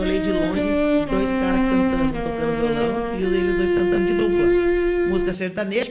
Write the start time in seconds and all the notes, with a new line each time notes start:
0.00 D#4
0.54 D4
1.07 C4
2.13 A#3
3.23 F4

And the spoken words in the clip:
olhei de longe, dois caras cantando, um tocando violão e eles dois cantando de dupla. Música sertaneja,